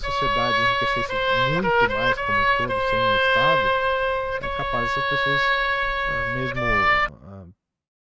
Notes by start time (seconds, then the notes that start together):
0.02 C#5
1.09 C5
1.62 A#4
1.88 C5
2.16 C#5
2.68 C5
4.41 C#5
6.55 D5